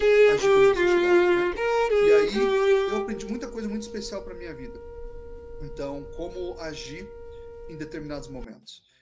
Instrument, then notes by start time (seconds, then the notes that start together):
violin
0.00 G#4
0.41 G4
0.76 F4
1.56 A#4
1.90 G#4
2.34 G4
3.09 A#4